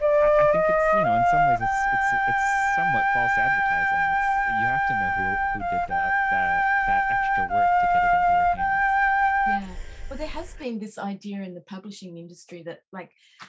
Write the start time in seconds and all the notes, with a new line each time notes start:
0.00 D5
0.51 D#5
1.03 F5
1.59 G5
5.60 F5
5.89 G5
7.49 F5
8.56 G5